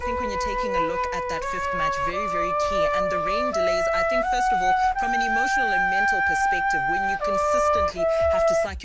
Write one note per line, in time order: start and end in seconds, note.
0.00 1.41 B4
1.41 2.11 C#5
2.12 3.52 D5
3.52 4.22 E5
4.22 4.93 F#5
4.94 7.19 G5
7.19 7.90 D5
7.96 8.66 E5